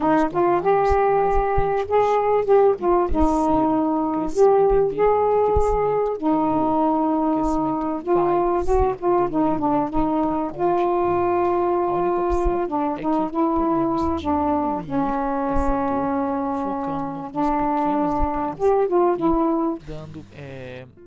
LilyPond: \new Staff \with { instrumentName = "saxophone" } { \time 4/4 \tempo 4 = 97 dis'8 f'8 g'2 gis'4 | g'8 f'8 dis'2 g'4 | gis'2 dis'2~ | dis'4 f'4 fis'8 f'8 dis'8 d'8 |
dis'4 f'2.~ | f'8 d'8 dis'8 e'4. d'4 | cis'1 | d'2 g'8 f'8 e'4 | }